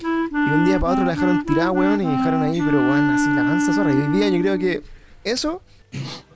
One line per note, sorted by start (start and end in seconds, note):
0.00 0.28 E4
0.30 0.83 D4
0.83 1.11 C4
1.14 1.43 D4
1.44 1.71 E4
1.71 1.99 D4
1.99 2.55 C4
2.55 4.81 D4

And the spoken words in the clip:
Y un día para otro la dejaron tirada, weón, y dejaron ahí, pero weón, así la avanza zorra. Y hoy día yo creo que eso